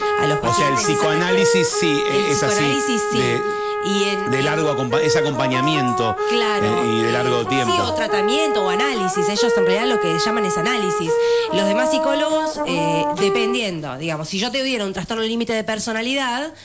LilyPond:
\new Staff \with { instrumentName = "trombone" } { \time 4/4 \tempo 4 = 141 gis'4 f'4 gis'4 ais'4 | gis'1~ | gis'2.~ gis'8 ais'8~ | ais'8 dis'8 f'8 fis'4 gis'4.~ |
gis'4. fis'8 f'8 dis'8 gis'4~ | gis'4 fis'8 gis'8 ais'4 gis'4~ | gis'2 ais'4 dis'4~ | dis'4. d'16 c'16 d'4 g'4 | }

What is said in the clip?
a los pacientes. O sea, el psicoanálisis sí el es psicoanálisis, sí. De, y en, de largo es acompañamiento claro, eh, y de largo tiempo. Sí, o tratamiento o análisis. Ellos en realidad lo que llaman es análisis. Los demás psicólogos, eh, dependiendo, digamos, si yo te diera un trastorno límite de personalidad